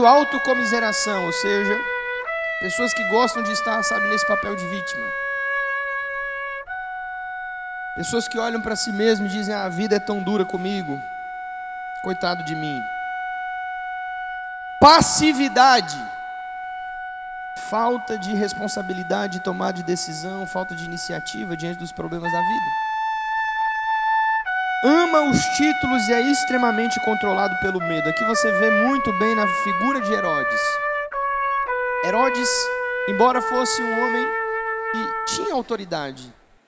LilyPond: \new Staff \with { instrumentName = "trumpet" } { \time 4/4 \tempo 4 = 54 cis''4 b'4 e''4 d''4 | cis''2 fis''2~ | fis''1~ | fis''1~ |
fis''1 | a''2 fis''2~ | fis''4 e''8 d''8 cis''4 d''4 | cis''8 b'4. a'2 | }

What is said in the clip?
ou autocomiseração, ou seja, Pessoas que gostam de estar, sabe, nesse papel de vítima. Pessoas que olham para si mesmo e dizem: ah, a vida é tão dura comigo, coitado de mim. Passividade, falta de responsabilidade, de tomar de decisão, falta de iniciativa diante dos problemas da vida. Ama os títulos e é extremamente controlado pelo medo. Aqui você vê muito bem na figura de Herodes. Herodes, embora fosse um homem que tinha autoridade,